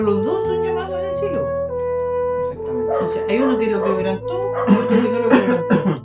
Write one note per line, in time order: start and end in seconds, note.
0.00 0.85 A4
0.85 1.69 C#5
1.69 2.53 B4
2.55 4.21 A4
4.21 5.90 B4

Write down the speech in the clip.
los dos son llamados en el cielo. Exactamente. O sea, hay uno que lo quebrantó y otro que no lo quebrantó.